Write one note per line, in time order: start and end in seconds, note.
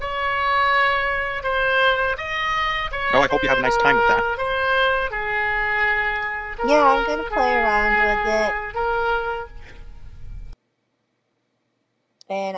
0.00 1.43 C#5
1.43 2.16 C5
2.17 2.90 D#5
2.91 3.28 C#5
3.28 3.64 C5
3.64 4.37 A#4
4.37 5.10 C5
5.10 6.57 G#4
6.58 7.30 A#4
7.30 8.74 G#4
8.74 9.47 A#4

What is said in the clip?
Oh, I hope you have a nice time with that. Yeah, I'm gonna play around with it and